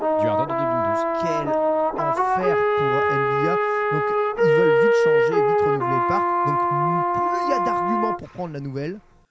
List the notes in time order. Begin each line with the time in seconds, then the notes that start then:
0.00 D#4
0.48 E4
1.45 D#4
1.96 E4
2.16 F#4
2.42 G#4
4.37 A#4
5.32 G#4
5.80 F4